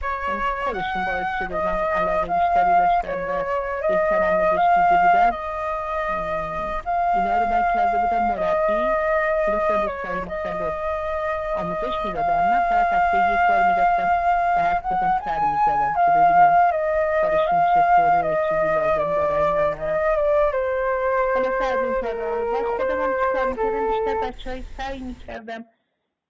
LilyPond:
\new Staff \with { instrumentName = "flute" } { \time 4/4 \tempo 4 = 79 cis''4 fis''4 dis''4 f''4 | cis''4 dis''4 f''4 dis''4~ | dis''4 f''2 dis''4~ | dis''4 cis''8 dis''2~ dis''8 |
f''2.~ f''8 fis''8 | gis''4 f''4 dis''4 f''4 | dis''4 d''4 dis''8 d''8 c''4~ | c''4 ais'4 c''4 a'4 | }